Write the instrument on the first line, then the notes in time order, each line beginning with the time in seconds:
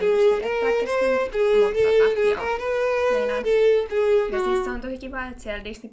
violin
0.00 G#4
0.43 A#4
0.85 C5
1.32 G#4
1.74 A4
2.16 G#4
2.38 A#4
2.59 B4
3.43 A4
3.89 G#4
4.31 F#4